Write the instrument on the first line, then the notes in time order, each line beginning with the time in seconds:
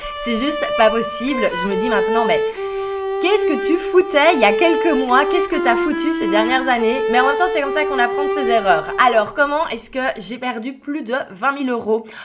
violin
0.00 D5
1.29 C5
1.49 B4
1.68 A4
2.55 G4
4.23 A4
5.09 G4
5.51 F4
5.90 E4
6.78 A4
7.62 G4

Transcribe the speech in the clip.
C'est juste pas possible. Je me dis maintenant mais Qu'est-ce que tu foutais il y a quelques mois? Qu'est-ce que tu as foutu ces dernières années? Mais en même temps, c'est comme ça qu'on apprend de ses erreurs. Alors, comment est-ce que j'ai perdu plus de 20 000 euros